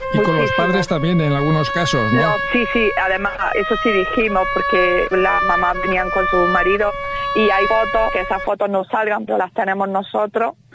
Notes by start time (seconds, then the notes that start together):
0.00 C5
0.86 C#5
3.38 D#5
4.26 C#5
5.10 D5
5.73 C#5
5.96 D5
6.78 C#5